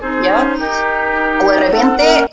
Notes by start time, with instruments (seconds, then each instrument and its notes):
0.00 bassoon C4, clarinet D#4, oboe G#4, flute C5
0.29 bassoon C#4
0.59 bassoon D#4, oboe G4, flute A#4
1.70 bassoon C4, oboe A4, flute F#5
1.98 bassoon A#3, clarinet C#4, oboe A#4